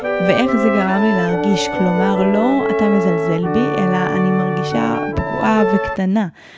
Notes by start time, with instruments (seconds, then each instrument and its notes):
0.00 tuba B3, trombone G4, horn D5, trumpet G5
0.43 tuba C4, horn C5, trumpet E5
0.85 tuba C#4, trombone E4, trumpet A5
0.91 horn A4
1.28 tuba D4, trombone D4, trumpet F#5
1.51 tuba C#4
1.72 tuba B3, horn B4
1.94 tuba A3
2.14 tuba G3, trumpet E5
2.56 tuba A3, trombone C#4, horn A4
3.41 tuba D3, trombone F#4, trumpet D5
4.70 tuba D4, trumpet F#5
4.93 trumpet G5
5.11 tuba C#4, trombone E4, trumpet A5
5.34 tuba B3, horn B4
5.55 tuba A3, trombone A4, horn C#5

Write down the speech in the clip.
ואיך זה גרם לי להרגיש. כלומר, לא אתה מזלזל בי, אלא אני מרגישה פגועה וקטנה.